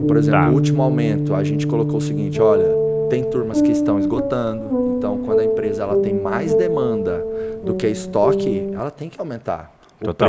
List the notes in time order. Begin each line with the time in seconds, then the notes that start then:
0.00 D3
2.34 A3
3.52 D4
4.14 C#4
4.70 B3
5.27 A3
5.89 G3
6.45 A3
7.63 F#3
8.21 G3